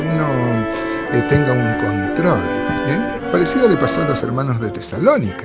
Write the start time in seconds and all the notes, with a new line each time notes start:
0.00 C#4 E4 A4 E5
1.07 D4 F#5
2.13 B3 B4 G5
3.18 A#3 C#4 C#5 F#5
3.73 E5